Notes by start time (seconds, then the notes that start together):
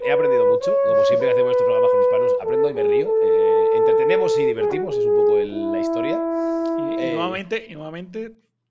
0.00 B4
0.60 C#5
1.19 B4
2.42 A4
2.74 G#4
3.04 A4
4.57 G#4
4.71 F#4
4.86 G#4
5.51 E4